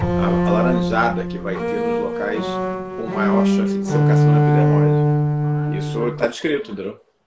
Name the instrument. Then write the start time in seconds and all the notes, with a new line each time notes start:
double bass
0.00 F3
1.58 A#3
2.35 F#3
3.11 G3
3.89 D3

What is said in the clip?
alaranjada que vai ter nos locais com maior chance de ser um carcinoma epidermoide. Isso está descrito, entendeu?